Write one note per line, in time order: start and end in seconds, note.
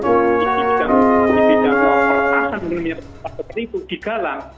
0.00 0.88 A#3
0.00 0.42 C#4
0.00 0.42 F4
0.00 0.86 C#5
0.42 0.86 F#4
0.42 0.84 A#4
0.86 1.69 C4
0.86 1.29 F4
0.86 2.52 G#4
0.86 1.70 D#5
1.31 1.70 D#4
1.69 2.52 C#4
1.69 2.53 C#4
1.69 2.53 F5